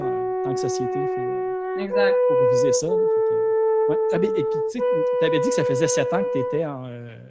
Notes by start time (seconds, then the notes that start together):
0.00 F#4
1.90 B4
2.87 A4
4.76 B4